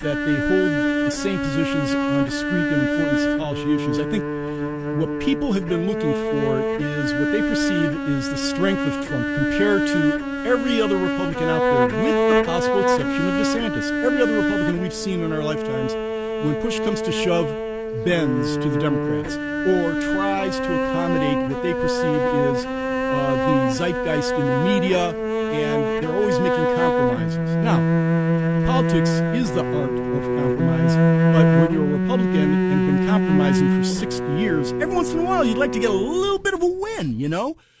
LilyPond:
\new Staff \with { instrumentName = "cello" } { \time 4/4 \tempo 4 = 53 d'4 cis'4 d'4 d4~ | d4 a4 d'4 cis'4 | d'4 cis'4 b8 a8 b8 cis'8 | d'4 a2. |
d4 d'4 c'4 b4 | c'4 b4 a4 b4 | e2 b,4 e4 | fis2 b,2 | }